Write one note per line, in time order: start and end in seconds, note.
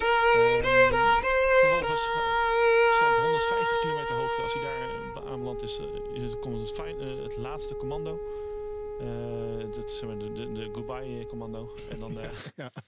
0.00 0.60 A#4
0.63 0.91 C5
0.91 1.21 A#4
1.22 1.82 C5
1.82 5.18 A#4
5.18 12.37 G#4